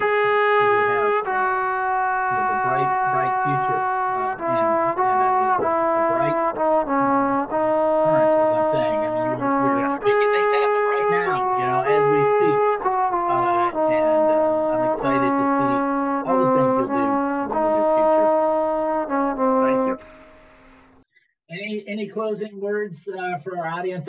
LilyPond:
\new Staff \with { instrumentName = "trombone" } { \time 4/4 \tempo 4 = 96 gis'2 fis'2~ | fis'2. e'4 | fis'4 e'4. dis'8 cis'4 | dis'2. cis'4 |
gis'2 fis'4 gis'4~ | gis'8 fis'8 f'4 dis'2 | cis'2 c'4 cis'4 | dis'2~ dis'8 cis'8 c'4 | }